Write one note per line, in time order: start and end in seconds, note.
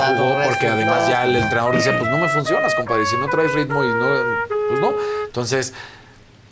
0.00 1.63 G5
1.64 2.02 D#5
2.02 2.43 E5
2.45 2.85 D#5
2.87 3.26 C#5
3.26 3.67 B4
3.69 4.49 A#4
4.49 5.31 G#4